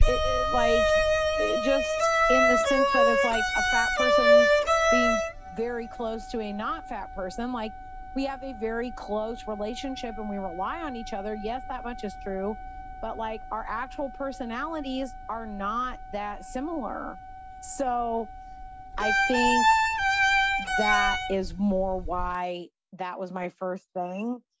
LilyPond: \new Staff \with { instrumentName = "violin" } { \time 4/4 \tempo 4 = 90 dis''2. e''4 | cis''4 fis''4 d''4 e''4 | fis''1~ | fis''1~ |
fis''1~ | fis''1~ | fis''1~ | fis''8 g''8 a''4 g''4 fis''4 | }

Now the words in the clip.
it- like, just in the sense that it's like a fat person being very close to a not fat person. Like, we have a very close relationship and we rely on each other. Yes, that much is true. But like, our actual personalities are not that similar. So I think that is more why that was my first thing